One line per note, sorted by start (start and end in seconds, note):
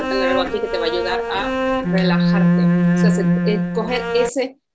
0.00 0.45 C4
0.48 1.38 A#3
1.39 1.84 C4
1.84 3.88 F3
3.88 4.29 A#3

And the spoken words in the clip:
a tener algo aquí que te va a ayudar a relajarte. O sea, escoger ese,